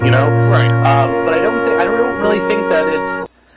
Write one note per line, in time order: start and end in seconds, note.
0.00 1.07 A#2
0.00 3.26 C#4
0.00 2.17 F4
0.00 3.26 A#4
1.07 2.16 A#3
2.17 3.26 F#3
2.17 3.26 A#4